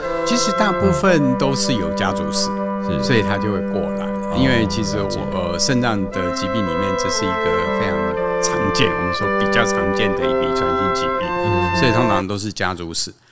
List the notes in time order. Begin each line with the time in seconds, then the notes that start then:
0.00 E3 G4 C5 E5
0.54 F3
1.03 G3 B4 D5
6.10 C4 C5 E5
6.63 B3
7.11 A3 A4
7.63 G3
8.15 F3 D5
9.18 G3 G4 B4
10.15 C3 C5 E5
11.20 F3 F4 A5
11.71 E4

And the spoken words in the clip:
其实大部分都是有家族史。嗯所以他就会过来了，因为其实我呃肾脏的疾病里面，这是一个非常常见，我们说比较常见的一个遗传性疾病，所以通常都是家族史。